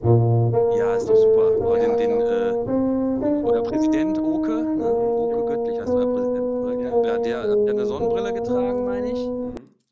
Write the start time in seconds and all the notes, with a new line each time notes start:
0.03 A#2
0.52 A#3
1.06 A3
1.60 A#3
2.66 C4
3.21 D4
3.43 A#3
3.71 D#4
4.79 A#3
5.85 B3
6.90 A#3
7.41 G#3
7.99 A#3
8.46 B3